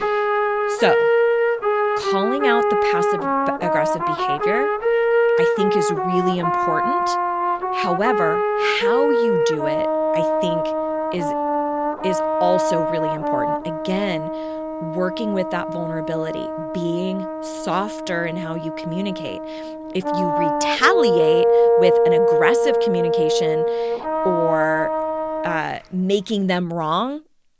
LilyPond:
\new Staff \with { instrumentName = "trombone" } { \time 4/4 \tempo 4 = 75 gis'4 ais'4 gis'8 g'8 gis'4 | cis'8 dis'8 f'16 fis'16 gis'8 ais'4 gis'8 fis'8 | f'4. fis'8 gis'4 ais'4 | dis'2 d'4 dis'4~ |
dis'8 d'8 dis'2.~ | dis'1~ | dis'4 d'4 ais2~ | ais2 dis'2 | }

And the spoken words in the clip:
So, calling out the passive aggressive behavior, I think, is really important. However, how you do it, I think, is is also really important. Again, working with that vulnerability, being softer in how you communicate. If you retaliate with an aggressive communication or uh, making them wrong,